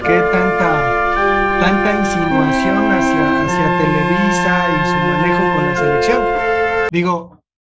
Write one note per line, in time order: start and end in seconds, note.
0.00 1.16 A3
0.00 2.31 F4
0.00 2.30 D5
0.00 1.15 F5
1.15 2.29 G3
1.15 3.46 G5
2.29 3.44 C4
2.29 3.46 E4
2.29 6.89 C5
3.46 5.76 F3
3.46 6.35 F4
3.46 5.75 A5
5.75 6.89 A3
5.75 6.89 F5
6.36 6.89 A4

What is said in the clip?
qué tanta, tanta insinuación hacia, hacia Televisa y su manejo con la selección. Digo,